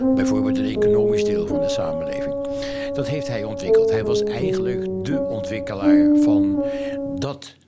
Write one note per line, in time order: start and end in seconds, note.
0.00 0.72 C4
0.75 1.47 G#3
1.49 3.66 C#4
3.66 4.02 A3
4.02 4.38 G#3
4.40 5.10 F#3
5.10 5.82 C#4
5.82 6.54 D4
6.54 7.25 C#4